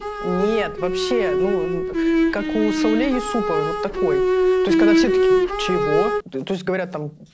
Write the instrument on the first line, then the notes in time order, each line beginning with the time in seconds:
viola
0.00 G#4
0.77 F#4
1.94 E4
2.38 D#4
3.11 G#4
3.95 F#4
4.68 E4
5.06 F#4
5.49 G#4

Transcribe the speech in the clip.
Нет, вообще, ну, как у Сауле Юсуповой, вот такой. То есть, когда все такие, чего? То есть, говорят там,